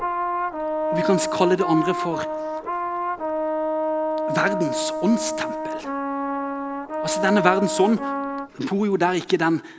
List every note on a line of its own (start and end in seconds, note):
0.00 0.52 F4
0.52 1.58 D#4
1.58 2.10 F4
2.10 2.63 D#4
2.65 3.18 F4
3.18 5.83 D#4
5.83 6.89 C#4
6.89 7.95 D#4
7.95 8.48 C#4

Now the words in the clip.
Og vi kan kalle det andre for verdens åndstempel. Altså Denne verdens ånd bor jo der ikke Den